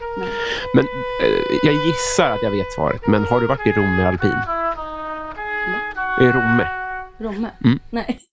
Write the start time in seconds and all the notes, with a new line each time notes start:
0.00 A#4
0.60 B4
3.02 A#4
3.58 G#4
4.19 F#4
4.46 E4
4.75 D#4
5.36 G#4
5.95 F#4